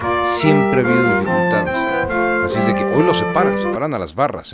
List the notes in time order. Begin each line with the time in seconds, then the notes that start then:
0.00 A#3 F4 A#4 D5
0.39 G3 G4 E5
0.83 A3 F4 C5 F5
1.02 G3 A#4
1.24 F3 C4 C5 A5
1.48 D4
1.65 C4 E4 G5
1.90 B3
2.08 A3 F4 F5
2.52 G3 G4 E5
2.73 D5
2.93 F3 A4
3.32 G3 G4 B4
3.59 F4